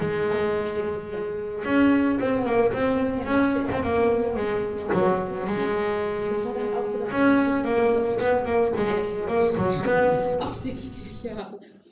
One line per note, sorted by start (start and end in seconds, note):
0.00 1.64 G#3
1.64 2.19 C#4
2.20 2.45 C4
2.45 2.72 A#3
2.73 3.25 C4
3.25 3.66 C#4
3.71 3.82 C4
3.82 4.35 A#3
4.35 4.90 G#3
4.93 5.47 F#3
5.47 7.10 G#3
7.11 7.64 C#4
7.64 8.19 A#3
8.19 8.45 B3
8.45 8.72 A#3
8.76 9.28 G#3
9.28 9.55 A#3
9.57 9.84 F#3
9.85 10.39 B3